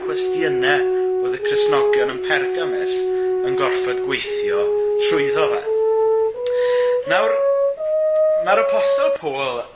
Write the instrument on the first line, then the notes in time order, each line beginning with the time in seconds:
horn
0.00 F#4
1.39 G#4
2.10 F#4
4.24 G#4
5.62 A4
6.34 B4
7.03 C#5
7.76 D#5
8.46 C#5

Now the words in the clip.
cwestiynau oedd y Cresnogion yn Pergamus yn gorfod gweithio trwyddo fe. Nawr, mae'r apostol Paul